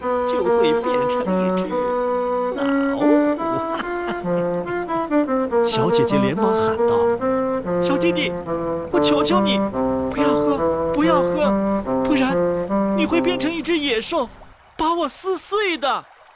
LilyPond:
\new Staff \with { instrumentName = "bassoon" } { \time 4/4 \tempo 4 = 142 b4 ais4 b4 fis4 | b2 cis'4 d'4 | e'4 f'4 f4 f'8 e'8 | d'8 c'8 ais8 a8 ais8 g8 a4 |
ais4 c'4 f2 | e4 d4 g4 c4 | d4 e4 f4 g4 | c4 f4 g4 c4 | }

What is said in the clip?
就会变成一只老虎。”哈哈！小姐姐连忙喊道：“小弟弟，我求求你，不要喝，不要喝，不然你会变成一只野兽，把我撕碎的。”